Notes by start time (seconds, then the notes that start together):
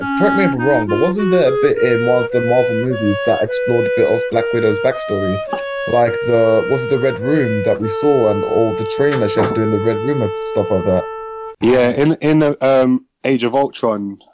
0.00 C#4
0.56 D#4
0.85 F4
1.15 F#4
1.43 G#4
1.73 A#4
2.29 B4
2.89 C#5
3.46 B4
4.32 A#4
4.90 D#5
5.47 C#5
6.04 A#4
7.19 B4
7.80 A4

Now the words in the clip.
Correct me if I'm wrong, but wasn't there a bit in one of the Marvel movies that explored a bit of Black Widow's backstory? Like the was it the Red Room that we saw and all the training that she had to do in the Red Room and stuff like that? Yeah, in in the um, Age of Ultron,